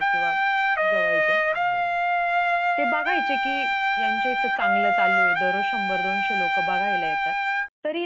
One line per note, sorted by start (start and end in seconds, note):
0.00 0.77 G5
0.77 1.53 D#5
1.54 3.05 F5
3.05 4.58 G5
4.59 5.35 F5
5.35 7.66 G5